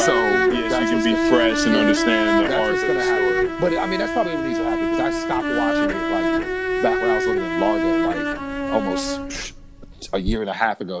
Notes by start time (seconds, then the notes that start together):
0.00 F#4
0.53 E4
1.49 D4
1.95 E4
2.47 F#4
3.45 E4
5.41 D4
5.92 E4
6.43 F#4
7.37 E4
8.13 D4
8.36 C#4